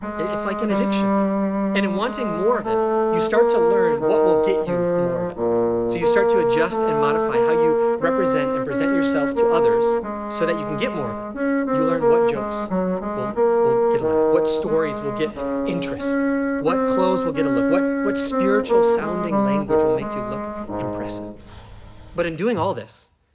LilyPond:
\new Staff \with { instrumentName = "bassoon" } { \time 4/4 \tempo 4 = 90 gis4 g2 gis4 | a4 ais4 dis4 f4 | ais,4 ais4 a4 ais4 | c'4 cis'4 ais4 gis4~ |
gis4 cis'8 c'8 ais8 gis8 fis8 gis8 | ais4 dis4 gis4 cis4 | cis'4 c'4 cis'4. c'8 | ais8 gis8 g8 dis8 gis4 gis,4 | }